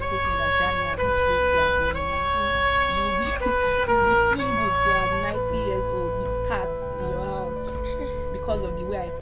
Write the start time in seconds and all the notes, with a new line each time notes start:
0.00 C#5
0.97 B4
1.94 C#5
3.40 B4
3.87 A#4
4.38 C#5
5.33 B4